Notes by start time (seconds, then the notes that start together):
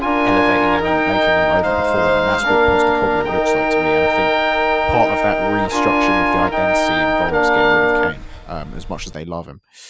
0.00 D4 F4 A#4 G#5
0.80 D#4 G5
1.63 G#3 C5 F5
2.42 A#3 D4 A#4
3.24 D#3 D#4 G5
4.88 D#4
5.69 D4 F4 G#5
6.50 D#4 G5
7.29 A#3 D4 F5